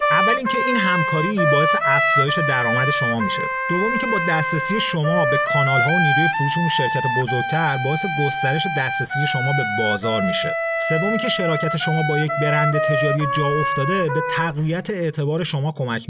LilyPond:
\new Staff \with { instrumentName = "trumpet" } { \time 4/4 \tempo 4 = 132 d''4 c''2 d''4 | e''4 d''2 c''4~ | c''2. d''4 | e''8 f''8 g''4 a''2 |
g''1 | fis''2 e''2~ | e''2 fis''4 e''4 | dis''4 cis''2 b'4 | }